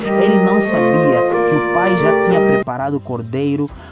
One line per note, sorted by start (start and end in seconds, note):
0.00 0.65 G3
0.00 0.68 G4
0.00 0.66 A#4
0.00 1.33 D#5
0.65 1.30 A3
0.65 1.99 F4
0.65 1.32 C5
1.32 1.97 A#3
1.32 2.63 A#4
1.32 2.32 D5
1.97 2.30 A3
1.97 2.63 G4
2.32 2.63 G3
2.32 2.63 D#5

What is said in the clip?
Ele não sabia que o pai já tinha preparado o cordeiro